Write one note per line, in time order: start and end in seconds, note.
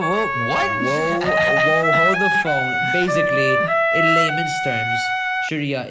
0.00 1.22 C#5
1.24 1.82 D#5
1.82 2.13 E5
2.13 2.44 G#5
2.45 3.06 F#5
3.07 3.67 D5
3.67 4.28 E5
4.28 5.49 F#5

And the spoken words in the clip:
whoa, what? Whoa, whoa, hold the phone. Basically, in layman's terms, Ciurria